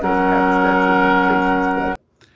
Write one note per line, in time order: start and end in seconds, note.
0.00 1.95 F#3
0.00 1.95 C#4
0.00 1.95 A#4
0.00 1.95 F#5